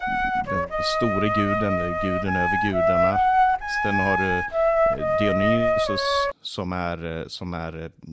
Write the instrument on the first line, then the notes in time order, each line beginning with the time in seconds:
flute
0.00 F#5
0.45 C#5
0.69 D#5
2.25 G#5
2.72 E5
3.11 F#5
3.60 G#5
4.51 E5
4.98 D#5
5.86 C#5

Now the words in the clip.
den store guden, eller guden över gudarna. Sen har du eh, Dionysos som är, eh, som är eh,